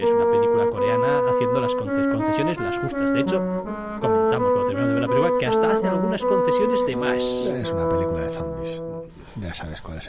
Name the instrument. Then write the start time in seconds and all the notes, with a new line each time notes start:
bassoon
0.00 A#3
0.74 B3
1.84 C#4
2.17 D#4
2.56 F4
2.90 C#4
3.25 F#3
3.64 G#3
4.00 A3
4.36 B3
4.71 C#4
5.05 B3
5.45 A3
5.81 F#3
6.19 B3
6.89 B2
7.60 E3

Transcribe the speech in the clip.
es una película coreana haciendo las concesiones las justas. De hecho, comentamos cuando terminamos de ver la película que hasta hace algunas concesiones de más. Es una película de zombies. Ya sabes cuál es